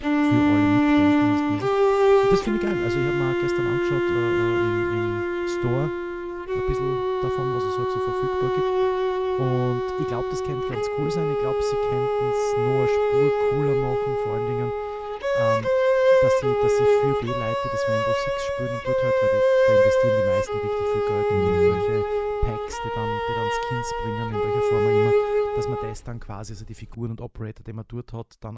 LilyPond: \new Staff \with { instrumentName = "violin" } { \time 4/4 \tempo 4 = 74 d'2 g'4 f'4~ | f'1 | fis'1~ | fis'4~ fis'16 gis'2~ gis'8.~ |
gis'2~ gis'8. cis''8 c''8.~ | c''16 gis'4 cis''2 c''8.~ | c''4~ c''16 gis'2~ gis'8. | ais'2 gis'2 | }